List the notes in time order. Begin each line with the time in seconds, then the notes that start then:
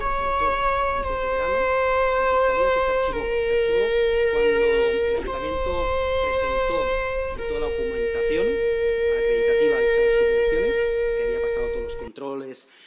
0.00 C#5
1.03 C5
3.12 A#4
5.26 C5
7.38 A#4